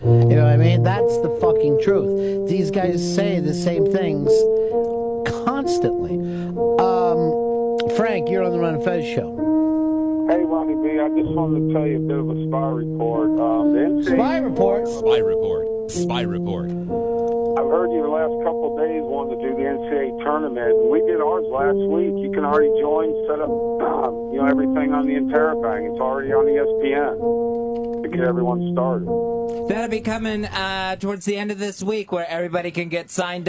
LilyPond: \new Staff \with { instrumentName = "tuba" } { \time 4/4 \tempo 4 = 64 ais,4 ais8 a8 g4 f4 | g8 a8 ais4 f'8 f8 ais4~ | ais2 dis'2 | dis2 dis'8 d'8 c'8 ais8 |
a4 f4 ais2~ | ais2 a4 g4 | a4 ais4 c'4 ais4 | a4 ais4 f4 ais4 | }